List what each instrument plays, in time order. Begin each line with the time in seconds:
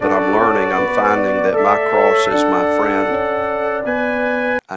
0.00 tuba D4, trombone F#4, horn A4, trumpet D5
0.38 tuba C#4
0.74 tuba B3, horn B4
1.14 horn D5
1.50 tuba A3, trombone A4, trumpet E5
1.91 horn C#5
2.30 tuba D4, horn D5, trumpet F#5
3.09 tuba C#4
3.84 tuba B3, trombone B4, trumpet G#5